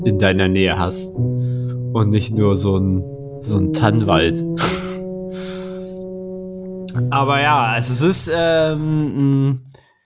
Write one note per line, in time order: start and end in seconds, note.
0.00 1.15 F#3
1.16 2.32 B2
2.34 3.46 C#3
3.46 4.04 D#3
4.04 4.62 E3
4.63 6.94 F#3
6.94 8.09 B2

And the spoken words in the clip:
in deiner Nähe hast und nicht nur so ein, so ein Tannwald. Aber ja, also es ist, ähm,